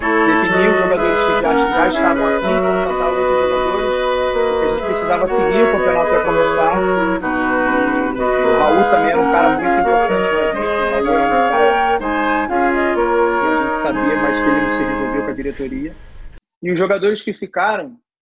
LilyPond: <<
  \new Staff \with { instrumentName = "flute" } { \time 4/4 \tempo 4 = 125 cis''4 dis''4 e''4 fis''4 | e''8 dis''8 e''4 dis''2~ | dis''2 e''4 fis''8 e''8 | dis''4 cis''2 b'4~ |
b'4 dis''4 f''4 fis''4 | f''4 dis''2 f''4 | g''4 gis''4 f''8 dis''8 cis''4~ | cis''4 c''2. | }
  \new Staff \with { instrumentName = "oboe" } { \time 4/4 a'2 b'4 ais'4 | gis'8 b'4 ais'8 b'2~ | b'2. cis''4~ | cis''8 b'4. ais'4 fis'4~ |
fis'4 b'2 ais'4 | gis'8 cis''4. c''4 cis''4~ | cis''4 c''4 gis'4 ais'4~ | ais'4 gis'2. | }
  \new Staff \with { instrumentName = "clarinet" } { \time 4/4 e'4 fis'4 gis'4 cis'8 dis'8 | e'8 gis'8 fis'2.~ | fis'2 gis'4 fis'4~ | fis'8 gis'16 a'16 gis'4 fis'8 e'8 dis'4~ |
dis'4 fis'4 gis'4 cis'8 dis'8 | f'8 fis'16 gis'16 ais'4 gis'2 | ais'4 dis'4 f'2 | dis'1 | }
  \new Staff \with { instrumentName = "bassoon" } { \time 4/4 a4 fis4 gis4 ais8 b8 | cis'4 fis4 b2~ | b4 ais4 gis4 ais4 | b4 e4 fis4 b,4~ |
b,4 b8 ais8 gis4 ais8 c'8 | cis'8 ais8 fis8 dis8 gis4 cis'8 c'8 | ais4 gis4 cis'4 ais4 | dis'4 gis2. | }
>>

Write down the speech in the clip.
definir os jogadores que já, já estavam aqui, contratar outros jogadores, porque a gente precisava seguir. O campeonato ia começar e o Raul também era um cara muito importante para a gente. O Raul é um cara é, que a gente sabia, mas que ele não se resolveu com a diretoria. E os jogadores que ficaram,